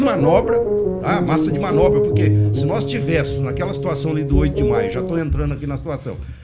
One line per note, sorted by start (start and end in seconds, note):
0.00 0.20 C#4
0.22 0.43 B3
0.44 0.64 A#3
0.64 0.83 G#3
0.83 1.04 F#3
1.08 1.26 F3
1.26 1.47 D#3
1.49 1.68 C#3
1.68 2.10 G#3
2.11 2.53 G#2
2.55 4.32 C#3
4.32 4.53 F#3
4.56 4.73 G#3
4.73 4.94 A#3
4.94 5.15 F#3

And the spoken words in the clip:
manobra, tá? Massa de manobra, porque se nós tivéssemos naquela situação ali do 8 de maio, já estou entrando aqui na situação,